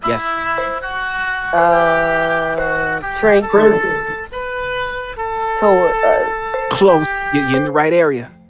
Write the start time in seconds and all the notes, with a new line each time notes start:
0.02 E4
0.81 F#4
1.71 G4
2.58 F#4
3.01 G4
3.41 A4
4.32 B4
5.17 A4
6.86 G4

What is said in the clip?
Yes. uh, trinket, present, toy, uh, Close. You- You're in the right area.